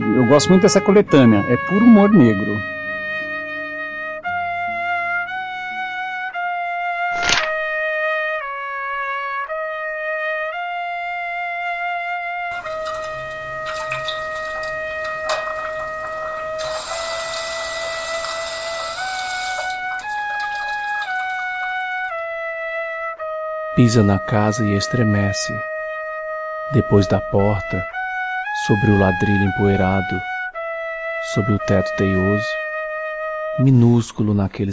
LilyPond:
\new Staff \with { instrumentName = "trumpet" } { \time 4/4 \tempo 4 = 57 gis'4 cis''4 dis''2 | f''4 fis''4 f''4 dis''4 | cis''4 dis''4 f''2 | dis''1 |
e''2 fis''4 gis''4 | fis''4 e''4 dis''2~ | dis''2 e''8 fis''8 gis''4 | fis''4 e''4 dis''2 | }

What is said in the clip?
eu gosto muito dessa coletânea, é puro humor negro. Pisa na casa e estremece. Depois da porta, sobre o ladrilho empoeirado, sob o teto teioso, minúsculo naquele